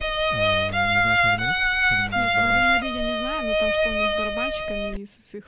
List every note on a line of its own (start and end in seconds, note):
0.00 0.71 D#5
0.72 1.38 F5
1.38 2.08 F#5
2.11 2.81 F5
2.81 4.93 D#5